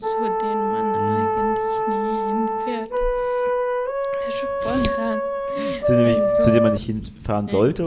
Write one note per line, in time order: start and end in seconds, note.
0.01 2.90 A4
2.90 3.86 B4
3.86 5.79 C#5
5.82 6.77 D5